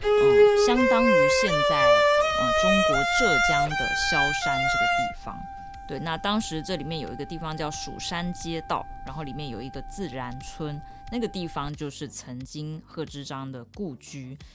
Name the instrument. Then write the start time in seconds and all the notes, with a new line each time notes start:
violin
0.02 G#4
0.74 C5
1.47 D5
2.20 D#5
2.93 F5
3.69 G5
4.41 F5
5.14 G5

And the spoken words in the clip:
嗯，相当于现在，嗯，中国浙江的萧山这个地方。对，那当时这里面有一个地方叫蜀山街道，然后里面有一个自然村，那个地方就是曾经贺知章的故居。